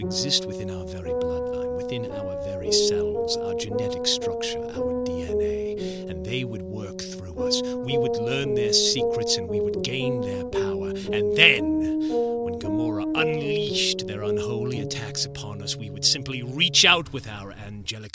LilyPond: \new Staff \with { instrumentName = "tuba" } { \time 4/4 \tempo 4 = 114 fis2 b2 | cis'4 gis4 ais4 b4 | ais4 b4 gis4 fis4~ | fis2 b4 ais4 |
gis4 ais4 gis8 fis8 b4 | g4 gis4 dis'4 ais4 | dis'4 ais8 gis8 fis4 gis4 | cis1 | }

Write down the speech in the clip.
exist within our very bloodline, within our very cells, our genetic structure, our DNA, and they would work through us. We would learn their secrets and we would gain their power. And then, when Gomorrah unleashed their unholy attacks upon us, we would simply reach out with our angelic